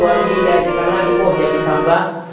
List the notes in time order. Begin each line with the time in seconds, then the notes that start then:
0.00 G#3 G#4 B4 D#5
0.32 F#4
0.64 A#3 F4 A#4 D5
1.28 D#3 F#4 D#5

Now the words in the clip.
dua ini diajarkan lagi oh jadi tambah